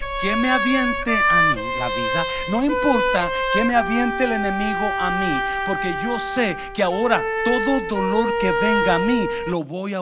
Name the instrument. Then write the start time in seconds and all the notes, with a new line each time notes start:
oboe
0.00 C#5
1.06 D5
1.56 C5
2.68 B4
3.19 C5
3.73 G4
6.90 A4
7.93 A#4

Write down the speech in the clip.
que me aviente a mí la vida, no importa que me aviente el enemigo a mí, porque yo sé que ahora todo dolor que venga a mí lo voy a